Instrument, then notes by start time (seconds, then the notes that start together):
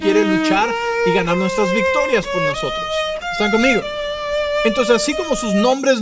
violin
0.01 D#4
0.60 A#4
1.26 C5
2.24 C#5
2.53 D#5
3.21 F5
3.81 D5
5.10 D#5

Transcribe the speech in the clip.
quiere luchar y ganar nuestras victorias por nosotros. ¿Están conmigo? Entonces, así como sus nombres